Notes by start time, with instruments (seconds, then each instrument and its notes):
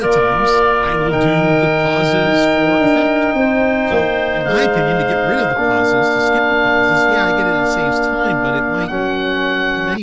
0.00 tuba A#3, trombone F4, clarinet A#4, oboe D5
1.10 tuba D#3, trombone D#4, oboe G5
2.23 tuba D#4
2.78 tuba D4
3.33 tuba C4, clarinet C5
3.90 tuba A#3
4.44 tuba G#3, oboe F5
5.56 tuba A#3, trombone D4, clarinet A#4
8.87 tuba F#3, trombone C#4, oboe F#5